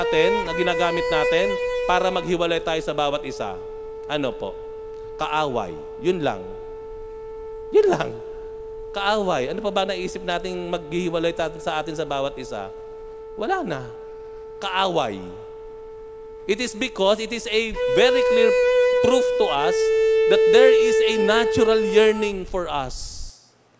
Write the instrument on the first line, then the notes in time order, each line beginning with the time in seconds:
violin
0.00 A#4
0.46 B4
2.27 A4
17.74 B4
19.57 A4